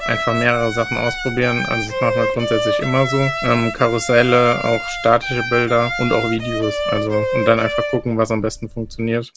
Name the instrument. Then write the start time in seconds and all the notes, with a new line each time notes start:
violin
0.00 E5
0.47 F#5
1.41 G5
1.89 C5
2.39 D5
2.81 E5
3.78 F5
5.21 G5
5.67 F5
6.39 D#5
6.62 D5
7.09 C5
7.57 D5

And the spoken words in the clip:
Einfach mehrere Sachen ausprobieren. Also das machen wir grundsätzlich immer so. Ähm, Karusselle, auch statische Bilder und auch Videos. Also und dann einfach gucken, was am besten funktioniert.